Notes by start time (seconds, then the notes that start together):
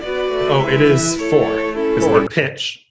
0.00 B3 F#4 B4 D5
0.29 A3
0.57 G#3 E4 E5
0.87 E3
1.16 A3 A4 C#5
1.74 C#4 E4 A4
2.05 G3